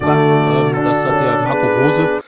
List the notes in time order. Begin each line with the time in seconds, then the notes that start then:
0.00 D3 A3 F#4 D5
0.73 D4 A4
1.11 C#4
1.45 B3 G#4 B4